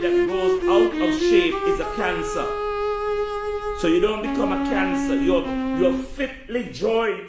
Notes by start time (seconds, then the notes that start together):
0.00 F4
0.28 F#4
0.61 F4
0.92 D#4
1.19 F4
1.50 G4
1.81 G#4
4.21 C#4
5.43 C4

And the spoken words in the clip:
that goes out of shape is a cancer. So you don't become a cancer. You're, you're fitly joined